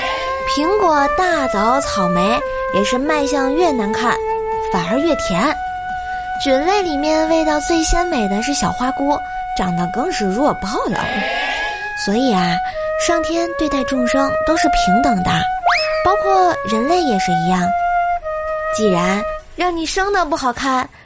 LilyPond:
\new Staff \with { instrumentName = "flute" } { \time 4/4 \tempo 4 = 99 c''4. d''8 e''4 d''4 | c''4 b'4 a'2 | e''4 fis''2.~ | fis''1~ |
fis''2 gis''2 | fis''4 dis''4 cis''4 dis''4 | f''4 fis''8. f''16 dis''4 cis''4 | fis''4 f''4 dis''2 | }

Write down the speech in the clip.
苹果、大枣、草莓也是卖相越难看，反而越甜。菌类里面味道最鲜美的是小花菇，长得更是弱爆了。所以啊，上天对待众生都是平等的，包括人类也是一样。既然让你生的不好看，